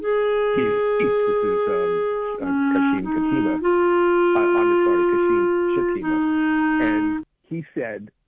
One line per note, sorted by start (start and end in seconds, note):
0.00 2.40 G#4
2.40 3.00 C#4
3.01 3.60 D#4
3.60 5.99 F4
5.99 7.19 D#4